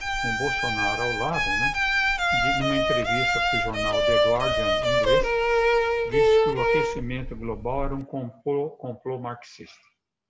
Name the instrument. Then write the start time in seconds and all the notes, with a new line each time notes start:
violin
0.00 G5
1.33 G#5
1.74 G5
2.18 F5
2.60 D#5
3.04 F5
3.73 D#5
3.92 D5
4.40 D#5
4.83 D5
5.04 C5
5.22 A#4
6.11 A4
6.55 A#4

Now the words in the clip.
com Bolsonaro ao lado, né, de, numa entrevista para o jornal The Guardian inglês, disse que o aquecimento global era um complô, complô marxista,